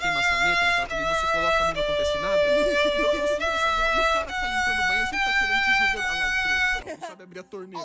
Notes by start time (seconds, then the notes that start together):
0.00 F5
0.89 E5
1.74 D5
3.39 E5
4.28 F#5
5.12 G5
5.96 F#5